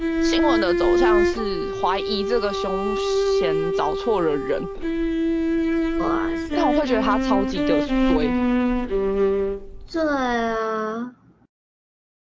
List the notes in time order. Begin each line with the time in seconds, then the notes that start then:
0.00 E4
0.66 F4
1.35 G4
4.82 E4
6.50 D4
6.85 C4
7.55 D4
7.88 C4
8.19 B3
8.89 G3